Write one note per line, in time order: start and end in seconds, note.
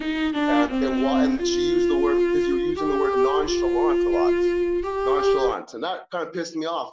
0.00 0.33 D#4
0.33 0.68 D4
0.68 1.37 C4
1.39 2.76 F4
2.76 3.45 G4
3.47 4.83 F4
4.83 5.52 G4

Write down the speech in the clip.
and and why? And she used the word because you're using the word nonchalant a lot, nonchalant, and that kind of pissed me off.